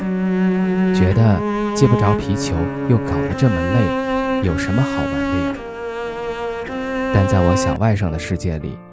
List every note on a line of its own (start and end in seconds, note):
0.00 1.11 F#3
1.13 2.20 G#3
2.20 3.31 C#3
3.32 4.43 C4
4.46 5.55 C#4
5.55 6.66 A#3
6.68 7.76 C4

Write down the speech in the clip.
觉得接不着皮球又搞得这么累，有什么好玩的呀？但在我小外甥的世界里，